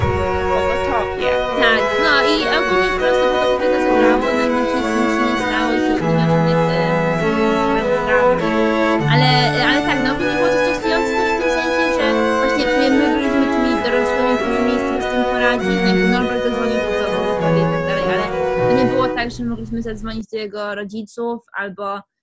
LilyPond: <<
  \new Staff \with { instrumentName = "violin" } { \time 4/4 \tempo 4 = 100 cis''2 dis''4 e''4 | fis''4 dis''4 b'4 e''8 fis''8~ | fis''2 e''2~ | e''2 cis''4 fis''4~ |
fis''4 gis''4 a''4 gis''4 | fis''2 e''2~ | e''4 dis''4 fis''4 dis''4~ | dis''4 cis''4. b'4. | }
  \new Staff \with { instrumentName = "flute" } { \time 4/4 ais'2 b'2 | cis''4 b'4 fis'4 b'4 | cis''4 b'8 fis'8 gis'2 | a'4 b'4 a'2~ |
a'4 b'4 a'4 b'4 | c''4 b'8 a'8 gis'2 | fis'1 | gis'2 fis'2 | }
  \new Staff \with { instrumentName = "cello" } { \time 4/4 fis'2. gis'4 | fis'2 dis'4 e'4~ | e'4 dis'4 b2 | cis'4 b4 e'4 d'4~ |
d'2 e'2~ | e'4 dis'4 e'4 b4 | cis'4 b4 fis4 b4~ | b2 ais4 dis'4 | }
  \new Staff \with { instrumentName = "double bass" } { \time 4/4 fis2 b8 ais8 gis4 | ais8 fis8 b4. a8 gis4 | a4 b4 e2 | a4 gis4 a4 d4 |
d'8 c'8 b4 c'4 b4 | a4 b4 cis'4 gis4 | ais4 b4 ais4 b8 ais8 | gis8 fis8 e4 fis4 b,4 | }
>>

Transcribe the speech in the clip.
po pogotowie. Tak, no i ogólnie po prostu pogotowie go zebrało, no i na szczęście nic się nie stało i też nie miał żadnych um, powiedzmy problemów prawnych. Ale, ale tak, no ogólnie było to stresujące też w tym sensie, że właśnie w sumie my byliśmy tymi dorosłymi, którzy mieli sobie z tym poradzić, no jakby Norbert zadzwonił po to pogotowie i tak dalej, ale to nie było tak, że mogliśmy zadzwonić do jego rodziców albo